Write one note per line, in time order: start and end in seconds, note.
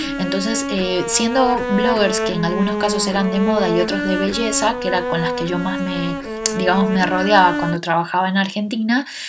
0.00 0.78 C#4
0.80 1.58 A#3
1.58 1.97 B3
1.97 2.32 A3
2.32 3.10 G#3
3.17 3.89 A3
3.89 4.28 D4
4.31 4.68 C#4
4.68 5.46 B3
5.46 6.24 C#4
6.24 6.99 A3
6.99 7.76 D4